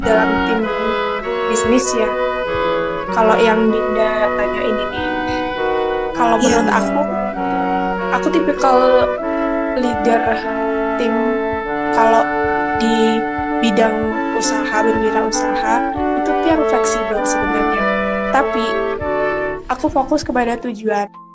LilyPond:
<<
  \new Staff \with { instrumentName = "flute" } { \time 4/4 \tempo 4 = 98 fis''4 e''2 dis''4 | cis''2 dis''2 | fis''2 gis''4 e''4 | fis''4 cis''4 d''4 e''4 |
fis''4 e''2 fis''4~ | fis''2. a''4~ | a''4 g''4 fis''4 e''4 | g''8 fis''8 e''2 d''4 | }
  \new Staff \with { instrumentName = "oboe" } { \time 4/4 ais'4 b'4 cis''4 b'4~ | b'4 ais'4 b'2~ | b'1 | ais'2 b'4 a'4~ |
a'1~ | a'1~ | a'2~ a'8 b'8 cis''4 | d''2 cis''4 a'4 | }
  \new Staff \with { instrumentName = "clarinet" } { \time 4/4 cis'4 gis'4 fis'2 | gis'4 fis'2. | dis'4 fis'4 e'8 d'8 cis'8 b8 | cis'4 fis'2 e'4 |
d'4 cis'2 d'4~ | d'2. e'8 d'8 | e'8 cis'8 d'8 e'8 fis'8 g'8 a'4 | d'4 b'4 a'8 g'8 fis'4 | }
  \new Staff \with { instrumentName = "bassoon" } { \time 4/4 fis4 gis4 ais4 b4 | e4 fis4 b,2~ | b,4 dis4 e8 fis8 g4 | fis2 b4 cis'4 |
d'4 a2 d4~ | d2 d'4 cis'8 c'8 | cis'8 a8 b8 cis'8 d'4 a4 | b8 a8 g4 a4 d4 | }
>>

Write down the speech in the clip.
dalam tim bisnis ya. Kalau yang Dinda tanya ini nih, kalau Iya, menurut Mbak. aku, aku tipikal leader tim kalau di bidang usaha berwirausaha itu tuh yang fleksibel sebenarnya. Tapi aku fokus kepada tujuan.